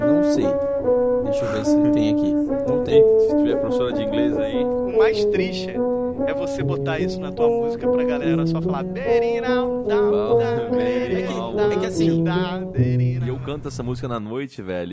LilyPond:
\new Staff \with { instrumentName = "tuba" } { \time 4/4 \tempo 4 = 146 d'4 cis'4 b4 cis'4 | d'2 cis'8 b8 a4 | d'8 cis'8 b8 cis'8 d'8 cis'8 b4 | a8 gis8 fis4 b4 cis'4 |
cis4 fis4 ais4 b4 | e4 fis4 ais4 b4 | gis4 ais4 b4 fis4 | gis8 fis8 e4 fis4 b,4 | }